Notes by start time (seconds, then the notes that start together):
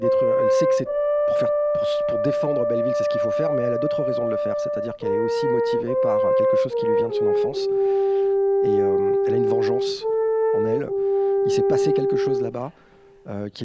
0.00 C5
0.85 D5
5.02 A#4
5.86 C5
6.70 A#4
7.09 G#4
7.52 G4
10.00 A4
10.86 G4